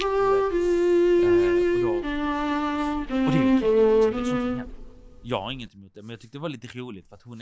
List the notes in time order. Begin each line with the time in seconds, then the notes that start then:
0.00 G4
0.51 F4
2.02 D4
3.09 C4
3.61 A3
4.12 B3